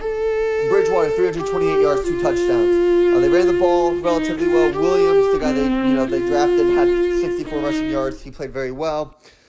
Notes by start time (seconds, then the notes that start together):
0.00 A4
1.38 G4
2.03 F4
4.03 D#4
4.39 F4
4.73 G4
5.41 C4
6.08 F4
7.46 D#4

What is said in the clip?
Bridgewater, 328 yards, two touchdowns. Uh, they ran the ball relatively well. Williams, the guy they you know they drafted, had 64 rushing yards. He played very well.